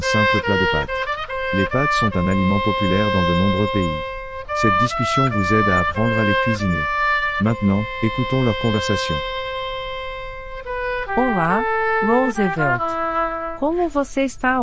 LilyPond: \new Staff \with { instrumentName = "oboe" } { \time 4/4 \tempo 4 = 141 c''4 ais'4 c''8 d''16 dis''16 c''4 | d''4 c''2.~ | c''2~ c''8 d''4 e''8~ | e''8 d''4. c''4. d''8~ |
d''4. c''2~ c''8~ | c''1~ | c''4 b'4 g'4 a'4~ | a'4 g'8 f'8 e'2 | }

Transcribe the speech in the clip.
simple plat de pâtes. Les pâtes sont un aliment populaire dans de nombreux pays. Cette discussion vous aide à apprendre à les cuisiner. Maintenant, écoutons leur conversation. Olá, Roosevelt. Como você está